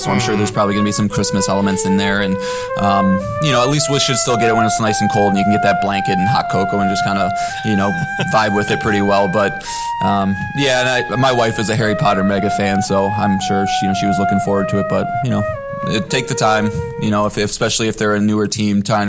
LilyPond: \new Staff \with { instrumentName = "flute" } { \time 4/4 \tempo 4 = 112 fis'4 cis''4 b'4 a'4 | b'4 c''4 d''4 e''4 | f''4 g''4 f''4 g''4 | f''2 g''2~ |
g''2 ais''4 gis''4~ | gis''2 dis''4 f''8 fis''8 | gis''4 fis''4 f''4 dis''4 | f''8 dis''8 cis''4 ais'2 | }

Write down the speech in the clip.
So I'm sure there's probably going to be some Christmas elements in there, and um, you know at least we should still get it when it's nice and cold and you can get that blanket and hot cocoa and just kind of you know vibe with it pretty well. But um, yeah, and I, my wife is a Harry Potter mega fan, so I'm sure she, you know she was looking forward to it. But you know it, take the time, you know, if, if especially if they're a newer team trying